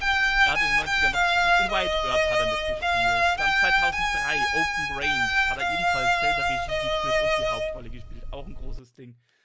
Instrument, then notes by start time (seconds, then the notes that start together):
violin
0.00 G5
0.55 G#5
0.86 G5
1.13 F5
1.68 D#5
2.81 F5
3.37 G5
3.92 G#5
5.01 G5
5.59 F5
6.68 D#5